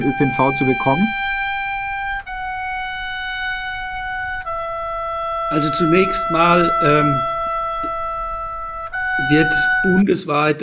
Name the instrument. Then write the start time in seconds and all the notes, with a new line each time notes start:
oboe
0.00 G5
2.26 F#5
4.45 E5
8.92 F#5